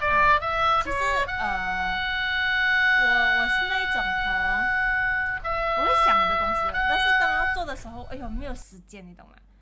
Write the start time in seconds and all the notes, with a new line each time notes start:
0.00 D5
0.40 E5
0.85 C#5
1.27 F#5
5.43 E5
6.73 F#5